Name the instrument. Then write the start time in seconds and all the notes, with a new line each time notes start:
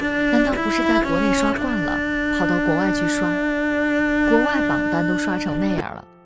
cello
0.00 D4
0.56 E4
1.03 C#4
1.56 D4